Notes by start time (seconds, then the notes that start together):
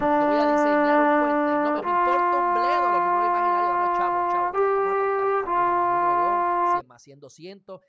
0.00 D4
1.83 F4
4.53 G4
5.45 F4